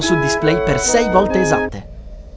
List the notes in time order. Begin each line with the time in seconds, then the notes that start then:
0.00 E4 G#4 G#5
0.40 A3 C#5 F#5
0.84 B3 D#4 B4
1.08 A4
1.27 C4 G#4 G#5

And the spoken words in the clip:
sul display per sei volte esatte.